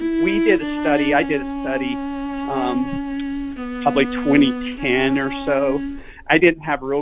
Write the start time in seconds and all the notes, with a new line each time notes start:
0.00 E4
0.59 D4
1.18 C#4
3.56 B3
4.77 C#4